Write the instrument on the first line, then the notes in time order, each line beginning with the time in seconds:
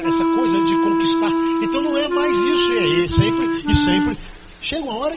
clarinet
0.00 E4
2.07 F4
3.08 E4
3.62 D4